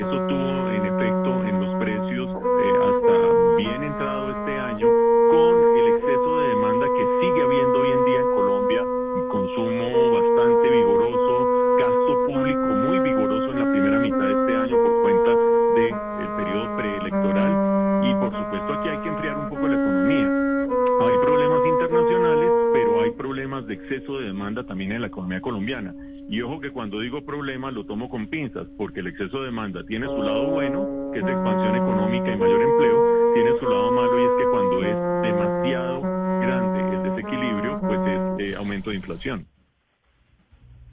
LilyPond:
\new Staff \with { instrumentName = "bassoon" } { \time 4/4 \tempo 4 = 50 fis2 b8 ais8 gis4 | ais4 b2.~ | b16 ais4 b4 c'4 cis'8 c'16~ | c'16 ais4 gis4 g4 gis8.~ |
gis16 cis'4 b4 ais4 cis'8.~ | cis'1~ | cis'4 cis4 fis4 ais4 | b4 f4 fis4 gis8 fis8 | }